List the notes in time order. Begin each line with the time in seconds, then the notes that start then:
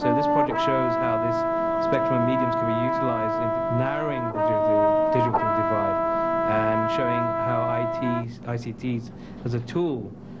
0.00 D4
0.51 E4
4.34 D#4
5.37 E4